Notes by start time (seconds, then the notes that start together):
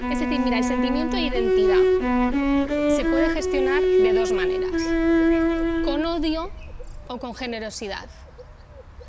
0.00 B3
1.34 F#4
2.00 B3
2.32 C#4
2.68 D4
3.02 E4
3.37 F#4
4.71 E4